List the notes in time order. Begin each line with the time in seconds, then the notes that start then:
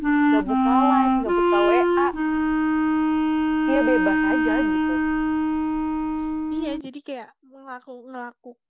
0.00 D4
0.44 C4
1.25 F4
2.12 D#4